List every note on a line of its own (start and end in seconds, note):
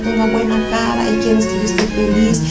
0.00 0.23 D#4
0.00 0.96 F#4
0.00 0.48 A#4
0.00 0.48 F#5
0.23 0.47 C#4
0.48 0.71 B3
0.48 0.94 D#5
0.48 1.40 G#5
0.71 0.94 G#3
0.94 1.41 C#4
0.94 1.39 F4
0.94 1.87 C#5
1.39 1.89 F#3
1.39 1.62 F#4
1.39 1.86 A#5
1.64 1.88 F4
1.88 2.34 G#3
1.88 2.34 D#4
1.88 2.34 C5
1.88 2.10 G#5
2.10 2.33 F#5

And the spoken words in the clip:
tenga buena cara y quieres que yo esté feliz.